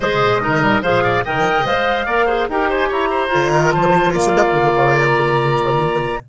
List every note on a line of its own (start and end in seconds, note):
0.00 0.61 G#3
0.00 0.40 G#4
0.00 0.42 C5
0.00 0.82 D#5
0.40 0.82 D#4
0.40 0.82 A#4
0.61 0.81 G3
0.81 1.23 F3
0.81 1.24 G#4
0.81 1.03 C5
0.81 1.24 F5
1.03 1.24 D5
1.24 1.65 D#3
1.24 1.66 A#4
1.24 2.05 D#5
1.24 1.66 G5
1.65 2.06 G#3
1.65 2.07 C5
1.65 2.49 F5
2.05 2.47 A#3
2.05 2.28 A#4
2.05 2.26 D5
2.26 2.48 G#4
2.26 2.46 C5
2.48 2.89 D#4
2.48 3.30 G4
2.48 2.69 A#4
2.48 2.70 G5
2.69 2.88 C5
2.69 2.91 G#5
2.88 3.28 E4
2.88 3.09 C#5
2.88 3.71 A#5
3.10 3.51 C5
3.28 3.70 F4
3.28 6.19 F4
3.53 3.74 A#4
3.71 4.12 F3
3.71 4.13 C5
3.71 4.12 A5
4.12 6.19 A#3
4.12 6.20 D5
4.12 4.97 F5
4.97 6.20 A#5